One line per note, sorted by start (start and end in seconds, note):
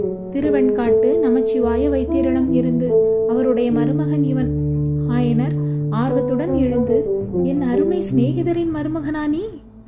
0.00 0.41 F#3
0.41 0.83 G#3
0.84 2.07 A3
2.07 2.45 E4
2.45 2.87 E3
2.88 3.69 A3
3.69 6.05 D3
6.08 6.46 B3
6.46 6.67 C4
6.71 6.87 B3
6.87 7.05 A3
7.05 7.26 G3
7.33 7.71 F3
7.71 8.09 G3
8.09 8.50 C3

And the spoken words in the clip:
திருவெண்காட்டு நமச்சிவாய வைத்தியரிடம் இருந்து. அவருடைய மருமகன் இவன். ஆயனர் ஆர்வத்துடன் எழுந்து என் அருமை சிநேகிதரின் மருமகனா நீ?